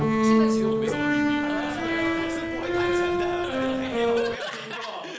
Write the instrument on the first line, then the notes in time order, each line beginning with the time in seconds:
double bass
0.00 A3
0.91 D4
1.75 E4
2.62 F4
3.48 C4
3.91 A#3